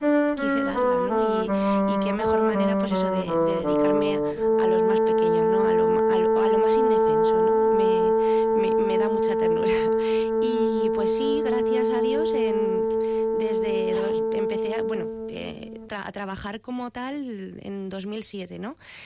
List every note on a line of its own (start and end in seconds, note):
0.01 0.36 D4
0.36 0.72 C#4
0.74 1.08 B3
1.08 1.45 A3
1.46 2.17 G3
2.17 2.52 A3
2.52 2.88 G3
2.89 3.25 F#3
3.26 3.61 E3
3.61 4.34 D3
4.34 15.89 A3